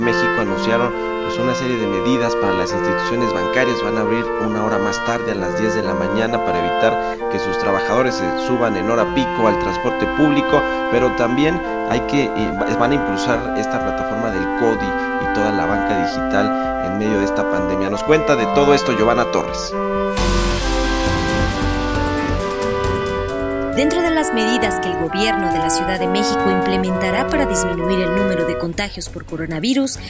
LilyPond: <<
  \new Staff \with { instrumentName = "flute" } { \time 4/4 \tempo 4 = 67 c''2 d''4 c''4 | d''2 c''4 f''4 | g''2 a''4 g''4~ | g''4 f''2 e''4 |
g''4. f''8 e''4 d''4 | e''8 f''8 d''2 c''4 | d''2 e''4 fis''4 | g''4 fis''4 e''4 dis''4 | }
  \new Staff \with { instrumentName = "oboe" } { \time 4/4 a'8 ais'8 c''4. ais'8 a'8 c''8~ | c''8 ais'16 a'16 ais'4 a'8 ais'8 c''4 | d''4 c''2.~ | c''2 g'2~ |
g'1 | c''2 b'4 g'4~ | g'8 a'8 b'4. a'4. | g'8 b'8 cis''4 b'8 ais'8 b'4 | }
  \new Staff \with { instrumentName = "clarinet" } { \time 4/4 f'1~ | f'1~ | f'4 e'4 f'4 e'4~ | e'2 d'4 c'4 |
d'8 c'8 d'4 c'4 d'4 | a'2 g'8 f'8 e'4 | d'4 g'4. a'8 fis'4 | e'4 cis'4 fis'2 | }
  \new Staff \with { instrumentName = "bassoon" } { \time 4/4 f8 g8 a8 f8 ais4 f8 a8 | ais4 ais,4 f8 g8 a4 | ais4 c'4 f4 c'4~ | c'4 a4 b4 c'4 |
b2 c'4 b4 | a8 g8 f4 g4 c4 | b,4 b4 cis'4 dis'4 | e'4 ais4 fis4 b4 | }
>>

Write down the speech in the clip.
de México anunciaron pues una serie de medidas para las instituciones bancarias. Van a abrir una hora más tarde a las 10 de la mañana para evitar que sus trabajadores se suban en hora pico al transporte público, pero también hay que van a impulsar esta plataforma del CODI y toda la banca digital en medio de esta pandemia. Nos cuenta de todo esto Giovanna Torres. Dentro de las medidas que el gobierno de la Ciudad de México implementará para disminuir el número de contagios por coronavirus,